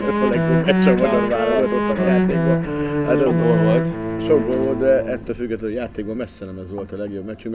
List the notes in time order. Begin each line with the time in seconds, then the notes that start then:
0.00 G#3
0.34 E3
0.65 F#3
0.98 G#3
1.32 A3
1.63 G#3
1.97 F#3
2.31 E3
2.65 D3
3.27 E3
3.91 A2